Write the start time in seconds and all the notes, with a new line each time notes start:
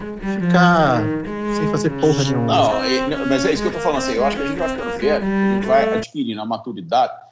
0.00 G#3
0.22 G3
0.40 F3
0.83 D#3
1.26 G#3
1.87 C#3
2.70 C4
3.12 C#4
3.55 G#3
3.72 A#3
3.96 C4
4.17 G#3
4.35 C#4
4.59 C4
4.78 A#3
5.00 G#3
5.21 G3
5.64 A3